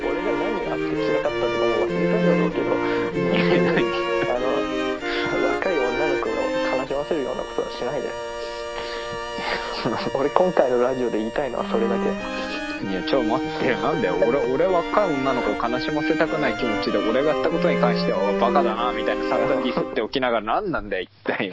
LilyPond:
<<
  \new Staff \with { instrumentName = "violin" } { \time 4/4 \tempo 4 = 96 ais'4. c''8 d''4 c''4 | ais'4 c''4 cis''4 dis''4 | f''4 g''4 a''4 ais''4~ | ais''1~ |
ais''2.~ ais''8 gis''8~ | gis''8 g''2. f''8~ | f''4 g''4 f''4 dis''4 | d''2 c''2 | }
  \new Staff \with { instrumentName = "violin" } { \time 4/4 f'4 g'8 a'8 ais'4 a'4 | f'4 a'4 ais'4 gis'8 g'8 | f'4 ais'4 c''4 d''4~ | d''1~ |
d''2~ d''8 dis''4.~ | dis''8 ais'2.~ ais'8~ | ais'2 c''8 d''4 c''8~ | c''4 b'4 g'2 | }
  \new Staff \with { instrumentName = "viola" } { \time 4/4 d'4 dis'4 f'4. dis'8 | d'4 f'2 dis'4 | ais'8 gis'8 g'8 f'8 dis'4 f'4~ | f'1~ |
f'2~ f'8 g'4 dis'8~ | dis'2.~ dis'8 d'8~ | d'4 dis'4. d'8 dis'8 g'8 | gis'4 g'8 f'8 dis'2 | }
  \new Staff \with { instrumentName = "cello" } { \time 4/4 ais4 dis4 ais,4 f4 | ais,4 f4 ais4 c'4 | d'4 dis'8 d'8 c'4 ais4~ | ais1~ |
ais2~ ais8 g4 c'8 | d'8 dis'4 dis2 ais8~ | ais4 dis'4 a8 b8 c'4 | f4 g4 c'2 | }
>>